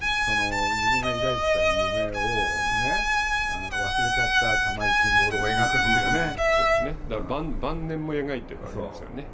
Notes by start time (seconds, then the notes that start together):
0.00 G#5
0.51 A5
1.03 D#5
2.14 G#5
3.70 F#5
4.80 G#5
5.30 F#5
6.37 E5